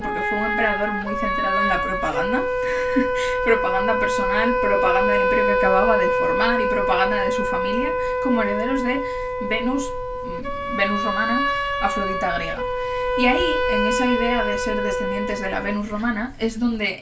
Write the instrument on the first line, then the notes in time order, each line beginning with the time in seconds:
oboe
0.00 G#4
1.05 C#5
2.13 B4
10.43 C#5
12.56 B4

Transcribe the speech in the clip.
porque fue un emperador muy centrado en la propaganda. propaganda personal, propaganda del imperio que acababa de formar y propaganda de su familia como herederos de Venus, mm, Venus romana, Afrodita griega. Y ahí, en esa idea de ser descendientes de la Venus romana, es donde